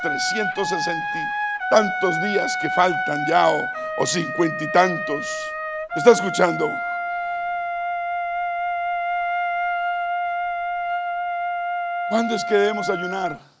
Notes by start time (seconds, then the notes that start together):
0.00 F#5
0.54 G#5
1.59 F#5
3.74 D#5
5.89 F5